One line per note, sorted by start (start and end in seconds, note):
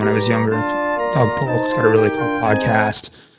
0.00 0.49 G3
0.00 0.49 G4
0.00 0.49 B4
0.00 0.49 A#5
0.50 0.96 D4
0.50 1.45 F4
0.50 1.46 D5
0.50 0.99 A5
0.96 1.45 A#3
0.96 1.47 A#5
1.45 1.69 D#4
1.45 2.19 D#4
1.45 1.94 C5
1.45 1.96 A5
1.70 1.94 F4
1.94 2.18 G4
1.94 2.43 A#4
1.94 2.45 G5
2.18 2.43 D4
2.18 2.42 F4
2.44 2.91 C4
2.44 2.91 D#4
2.44 2.91 C5
2.44 2.91 G#5